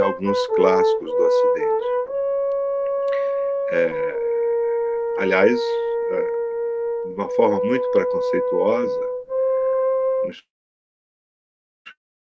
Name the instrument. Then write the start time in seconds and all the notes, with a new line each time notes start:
horn
0.00 C5
0.24 B4
0.49 A4
1.07 B4
1.58 A4
1.80 B4
2.06 C#5
3.89 B4
4.12 A#4
7.24 B4
9.28 C5